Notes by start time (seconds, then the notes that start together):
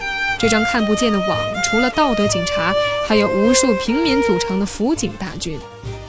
0.00 G5
0.39 F5
0.77 D#5
1.54 F5
1.94 D#5
2.31 D5
3.09 C5
3.87 A#4